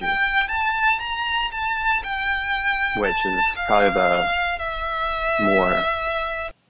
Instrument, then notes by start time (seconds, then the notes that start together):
violin
0.00 G5
0.48 A5
0.99 A#5
1.51 A5
2.03 G5
3.03 A5
3.55 F5
4.58 E5